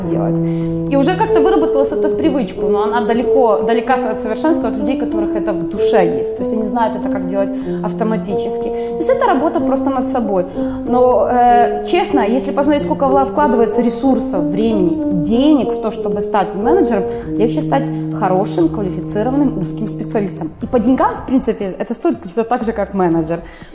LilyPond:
\new Staff \with { instrumentName = "tuba" } { \time 4/4 \tempo 4 = 94 e2 a4 gis8 fis8 | gis4 a4 b4 c'8 d'8 | e'4 a4 b4 c'4 | f4 ais2 c'4 |
cis'8 c'8 ais4 gis4 g4 | f8 g8 gis8 ais8 c'8 d'8 dis'8 d'8 | c'8 ais8 gis4 ais4 dis4~ | dis1 | }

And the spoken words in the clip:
делать. И уже как-то выработалась эта привычку, но она далеко, далека от совершенства от людей, которых это в душе есть. То есть они знают это, как делать автоматически. То есть это работа просто над собой. Но э, честно, если посмотреть, сколько вкладывается ресурсов, времени, денег в то, чтобы стать менеджером, легче стать хорошим, квалифицированным, узким специалистом. И по деньгам, в принципе, это стоит где-то так же, как менеджер.